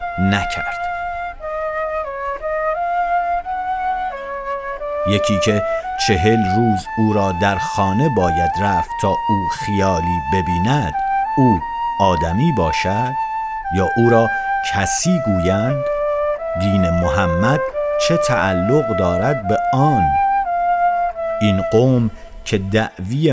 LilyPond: \new Staff \with { instrumentName = "flute" } { \time 4/4 \tempo 4 = 88 f''2 dis''4 cis''8 dis''8 | f''4 fis''4 cis''4 d''4 | e''8 fis''16 g''16 fis''4 a''2 | g''8 a''8 ais''4 a''2 |
g''8 a''8 ais''4 a''2 | g''2 e''4 d''4 | e''4 c''4 d''4 e''4~ | e''8 f''8 g''4 f''4 e''4 | }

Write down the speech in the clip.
نکرد. یکی که چهل روز او را در خانه باید رفت تا او خیالی ببیند او آدمی باشد یا او را کسی گویند؟ دین محمد چه تعلق دارد به آن؟ این قوم که دعوی